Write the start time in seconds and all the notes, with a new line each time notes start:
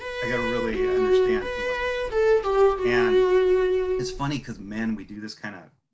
0.00 B4
0.74 F#4
1.41 B4
2.10 A4
2.43 G4
2.77 F#4